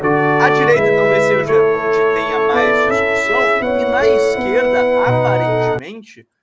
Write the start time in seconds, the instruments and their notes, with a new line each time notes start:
0.00 tuba D3, trombone F#4, horn A4, trumpet D5
0.73 tuba G#3, trombone E4, horn B4, trumpet E5
1.46 tuba A3, horn A4, trumpet C#5
2.52 tuba B3, trumpet D5
2.88 tuba C#4, trumpet E5
3.26 horn G#4
3.60 tuba B3, horn C#5, trumpet F#5
4.00 tuba A3
4.35 tuba B3, horn B4
5.06 tuba B2, trombone D#4
5.45 horn A4